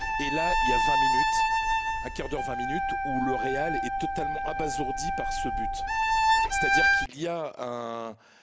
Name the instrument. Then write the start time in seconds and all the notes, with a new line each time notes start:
violin
0.00 A5
2.35 G5
5.87 A5
6.49 G5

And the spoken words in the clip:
Et là, il y a 20 minutes, un quart d'heure, 20 minutes, où le Real est totalement abasourdi par ce but. C'est-à-dire qu'il y a